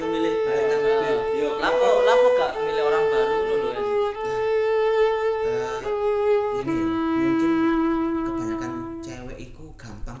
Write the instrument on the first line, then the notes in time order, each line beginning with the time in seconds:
violin
0.00 A4
1.65 B4
2.53 A4
3.74 G#4
4.14 A4
5.83 G#4
6.65 E4